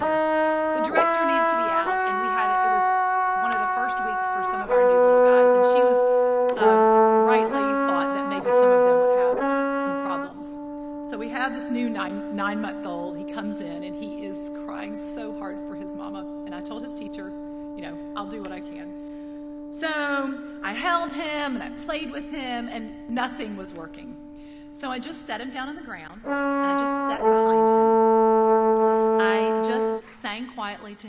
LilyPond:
\new Staff \with { instrumentName = "trombone" } { \time 4/4 \tempo 4 = 64 dis'4 e'4 fis'2~ | fis'4 b2 a4 | cis'4 b4 cis'4 d'4~ | d'1~ |
d'1~ | d'1~ | d'1 | cis'4 a2. | }